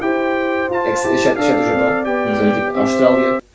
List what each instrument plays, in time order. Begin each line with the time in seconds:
0.00 tuba E4, trombone G4, horn C5, trumpet G5
0.69 tuba F4, trombone F4, trumpet A5
1.03 tuba E4, trombone G4
1.35 tuba D4, trombone A4, horn D5, trumpet F5
1.73 tuba C4
2.04 tuba B3, trombone G4, trumpet G5
2.74 tuba C4, horn C5, trumpet E5